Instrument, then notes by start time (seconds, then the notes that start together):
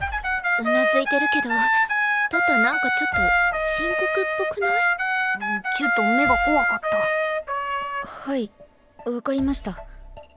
trumpet
0.00 G5
0.11 G#5
0.23 F#5
0.43 F5
0.64 D#5
1.05 G#5
1.48 A5
1.88 G#5
2.32 F5
2.71 F#5
3.13 F5
3.52 D#5
4.61 F5
4.97 F#5
5.40 G#5
5.63 F#5
5.81 F5
6.82 D#5
7.47 C#5